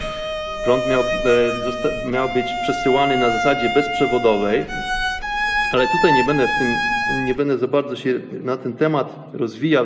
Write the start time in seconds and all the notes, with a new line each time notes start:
0.00 D#5
2.12 F5
4.67 F#5
5.22 G#5
5.77 A5
6.28 G#5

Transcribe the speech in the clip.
Prąd miał, e, miał być przesyłany na zasadzie bezprzewodowej, ale tutaj nie będę w tym, nie będę za bardzo się na ten temat rozwijał.